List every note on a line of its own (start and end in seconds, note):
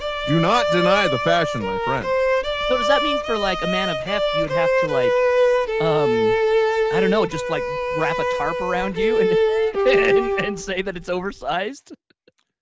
0.00 1.60 D5
1.60 2.00 A#4
2.02 2.43 C5
2.43 3.23 D5
3.23 4.04 D#5
4.06 4.47 D5
4.48 4.88 C5
4.88 5.66 B4
5.66 7.29 A4
7.29 8.92 B4
8.95 9.73 A4
9.73 10.54 G4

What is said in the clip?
do not deny the fashion, my friend. So does that mean for like a man of heft, you would have to like, um, I don't know, just like wrap a tarp around you and and, and say that it's oversized?